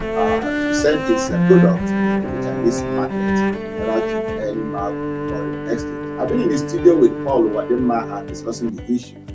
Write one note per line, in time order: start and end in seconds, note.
0.00 0.42 A3
0.42 0.86 D4
0.90 1.30 C4
1.30 1.74 F3
1.78 2.22 G3
2.23 3.09 C3
3.09 3.53 G3
3.53 4.41 A3
4.42 8.69 D3